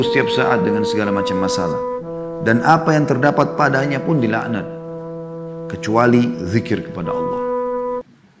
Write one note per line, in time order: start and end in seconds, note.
0.00 1.00 A#3
1.02 2.00 B3
2.00 7.00 E3
7.02 8.01 B3